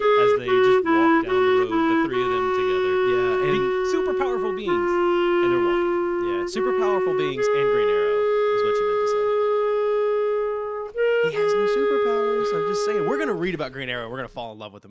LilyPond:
\new Staff \with { instrumentName = "clarinet" } { \time 4/4 \tempo 4 = 143 gis'4 fis'4 e'4 fis'4 | e'4 fis'2.~ | fis'2. f'4~ | f'2.~ f'8 fis'8~ |
fis'4. gis'2~ gis'8~ | gis'1~ | gis'2 ais'4 gis'4~ | gis'1 | }